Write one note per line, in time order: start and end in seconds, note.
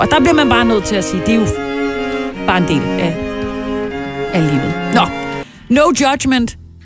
0.00 0.77 A#3
0.00 0.78 F4
0.00 1.16 A#4
0.00 0.78 C#5
0.77 1.55 C4
0.77 1.54 D#4
0.77 1.53 D#5
1.16 2.33 G#4
1.53 1.93 C#4
1.53 2.33 C#4
1.53 2.31 F5
1.94 2.33 C4
2.33 3.11 F#3
2.33 3.13 C#4
2.33 3.11 A#4
2.33 3.90 D#5
3.12 3.90 G#3
3.12 3.91 C4
3.12 5.06 G#4
3.90 4.27 C#3
3.90 5.43 C#4
3.90 5.43 F5
4.27 4.66 D#3
4.68 5.07 F3
5.08 5.43 C#3
5.08 5.43 A#4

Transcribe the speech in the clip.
Og der bliver man bare nødt til at sige, det er jo bare en del af, af livet. Nå, no judgment.